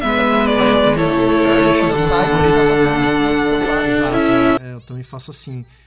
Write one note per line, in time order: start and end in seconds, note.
0.00 0.99 G#3
0.00 0.96 B3
0.00 0.96 B4
0.00 0.46 E5
0.46 0.94 D5
0.96 1.91 A3
0.96 1.93 E4
0.96 4.57 A4
0.96 1.93 C#5
1.91 3.60 D3
1.91 4.12 D4
1.91 4.12 F#5
3.65 4.11 D4
4.11 4.57 C#4
4.11 4.57 E4
4.11 4.57 E5